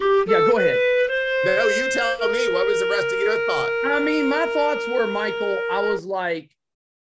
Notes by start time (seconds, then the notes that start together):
0.00 G4
0.26 A4
0.55 B4
1.08 C5
2.18 A#4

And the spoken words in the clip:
yeah, go ahead. No, you tell me. What was the rest of your thought? I mean, my thoughts were, Michael, I was like,